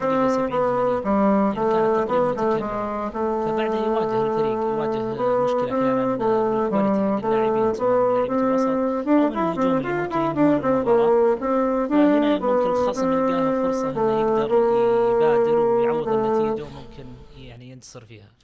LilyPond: \new Staff \with { instrumentName = "bassoon" } { \time 4/4 \tempo 4 = 116 c'4 b4 g4 a4 | b8 a8 gis4 a2~ | a2 b4 c'4 | a4 g4 a4 b4 |
c'4. d'8 e'8 c'8 f'8 e'8 | d'8 c'8 ais4 c'4 d'4 | b4 c'2 a4 | ais2. a4 | }